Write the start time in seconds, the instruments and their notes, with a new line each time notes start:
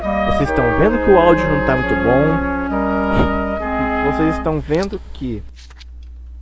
0.00 bassoon G3, clarinet A#3, flute D#5, oboe D#5
0.43 bassoon D#3, clarinet D#4, oboe G4, flute C#5
0.89 bassoon G#3, oboe G#4, flute C5
1.34 bassoon F#3
1.80 bassoon F3, clarinet C#4, flute C#5
2.68 bassoon G3, oboe A#4, flute D#5
3.59 bassoon G#3, clarinet C4, oboe G#4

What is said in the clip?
Vocês estão vendo que o áudio não tá muito bom. Vocês estão vendo que